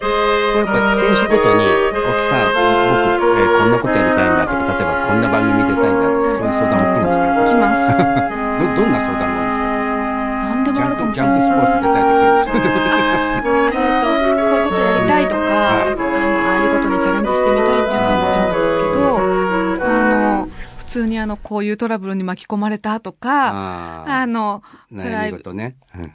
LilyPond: <<
  \new Staff \with { instrumentName = "flute" } { \time 4/4 \tempo 4 = 94 dis''1 | f''4 cis''4 dis''4 gis'4~ | gis'4 cis''4 dis''4 f''4~ | f''4 dis''2.~ |
dis''4. f''4 g''4 gis''8~ | gis''4. fis''8 e''4 dis''4~ | dis''4 cis''2 dis''4 | e''8 dis''8 cis''2 b'4 | }
  \new Staff \with { instrumentName = "oboe" } { \time 4/4 c''4 ais'8 c''8 cis''4 c''4~ | c''4 ais'4 gis'8 fis'8 f'4~ | f'2 gis'2~ | gis'1~ |
gis'2~ gis'8 ais'4 c''8~ | c''4 cis''8 dis''4 cis''4. | c''4 gis'4. ais'8 b'4~ | b'2 ais'4 fis'4 | }
  \new Staff \with { instrumentName = "clarinet" } { \time 4/4 gis'4 ais'4 gis'8 g'8 gis'4 | f'2 dis'4 cis'4~ | cis'2 c'4 cis'4~ | cis'4 c'2.~ |
c'4. cis'2 dis'8~ | dis'4 cis'8 dis'8 e'16 fis'16 gis'8 a'8 fis'8 | dis'8 e'16 fis'16 e'2 fis'4 | b4 gis'4 fis'8 e'8 dis'4 | }
  \new Staff \with { instrumentName = "bassoon" } { \time 4/4 gis4 g4 dis4 gis4 | a4 ais4 c'4 cis'4~ | cis'4 ais4 gis8 fis8 f8 dis8 | cis4 gis2.~ |
gis4. cis'8 c'8 ais4 gis8~ | gis4 ais8 c'8 cis'4 fis4 | gis4 cis4 cis'4 b8 a8 | gis8 fis8 e4 fis4 b,4 | }
>>